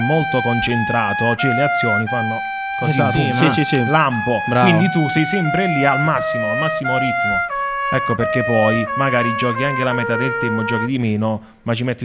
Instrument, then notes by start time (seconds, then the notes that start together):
trumpet
0.00 G5
0.68 G#5
1.37 F5
2.06 G5
4.10 G#5
4.78 F#5
5.44 F5
6.14 D#5
6.83 F5
7.49 C#5
8.19 D#5
8.86 C#5
9.54 C5
9.89 A#4